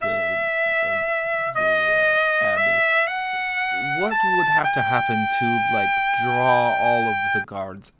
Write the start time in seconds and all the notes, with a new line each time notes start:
0.01 E5
1.54 D#5
2.56 E5
3.07 F#5
4.10 A5
4.63 G5